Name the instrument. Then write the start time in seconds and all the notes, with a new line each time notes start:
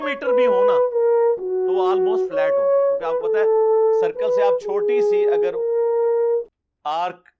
horn
0.00 C#5
0.23 B4
0.91 A#4
1.37 F#4
2.30 C#5
3.00 B4
3.20 A4
4.15 B4
4.61 G#4
5.51 A#4